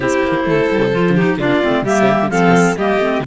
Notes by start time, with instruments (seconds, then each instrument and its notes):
0.00 cello C4, clarinet E4 C5, violin G4
0.23 cello A#3
0.43 cello A3, violin A4
0.70 cello G3
0.91 cello F3, clarinet F4
1.15 clarinet D#4, violin G4
1.38 cello A#3, clarinet D4 D5, violin F4
1.62 cello A3, clarinet C4
1.83 cello G3, clarinet A#3 E5, violin G4
2.29 cello F3, clarinet C4 F5, violin A4
2.77 cello G3, clarinet A#3 D#5, violin G4
2.97 cello A3, clarinet C4